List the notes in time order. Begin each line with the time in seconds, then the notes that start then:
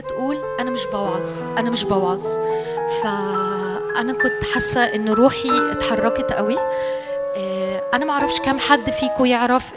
0.02 C5
1.32 B4
1.81 G4
2.20 A4
2.64 A#4
3.06 G#4
5.30 A#4
5.74 C5
7.04 C#5
8.17 B4
8.37 C#5
8.61 A#4
8.82 D#5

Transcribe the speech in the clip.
تقول أنا مش بوعظ أنا مش بوعظ. فأنا كنت حاسة إن روحي اتحركت قوي. آه، أنا ما أعرفش كام حد فيكم يعرف